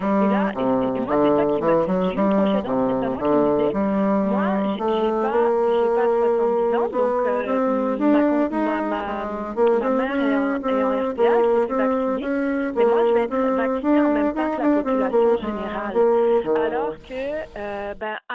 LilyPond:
\new Staff \with { instrumentName = "bassoon" } { \time 4/4 \tempo 4 = 113 g4 c4 d4 e8 fis8 | g4 c4 d4 g4~ | g4 a4 ais2~ | ais4 b4 c'4 d'4 |
dis'4 gis4 ais8 c'8 cis'4 | c'4 ais4 c'4 cis'4 | ais4 c'4 d'4 dis'8 d'8 | c'8 ais8 gis4 ais4 dis4 | }